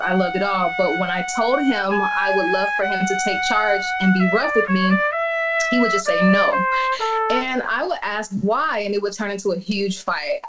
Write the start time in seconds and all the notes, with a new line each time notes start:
0.00 F#5
1.89 G#5
2.82 F#5
4.19 E5
4.42 D5
4.67 C#5
4.90 D5
5.11 E5
6.05 D5
6.51 C5
6.99 A4